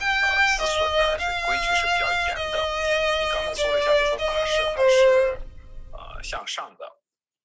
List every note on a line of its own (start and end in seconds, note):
0.00 0.58 G5
0.58 1.17 D#5
1.18 2.35 F5
2.35 3.54 D#5
3.57 4.16 D5
4.18 4.76 D#5
4.76 5.36 C5